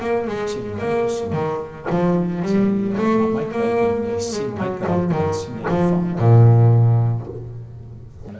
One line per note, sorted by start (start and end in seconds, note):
0.00 0.27 A#3
0.27 0.78 G#3
0.78 1.32 A#3
1.32 1.86 D#3
1.90 2.42 F3
2.42 2.96 G3
2.97 3.51 A3
3.51 4.32 A#3
4.32 4.57 G#3
4.57 4.84 F#3
4.86 5.11 F3
5.11 5.65 D#3
5.68 6.18 F3
6.18 7.27 A#2